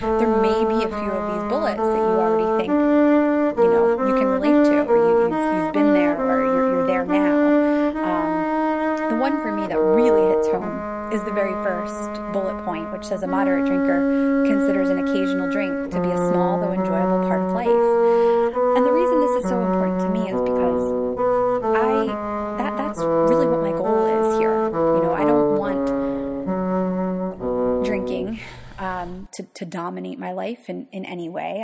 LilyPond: \new Staff \with { instrumentName = "bassoon" } { \time 4/4 \tempo 4 = 68 a4 gis4 a4 d'4 | ais8 c'8 d'8 ais8 dis'8 d'8 c'4 | d'4 dis'2 dis4 | gis2. cis'4~ |
cis'2 f4 fis4 | ais4 b4 fis4 b,4 | b8 a8 gis4 e4 a4 | e8 d8 cis4 fis4 b,4 | }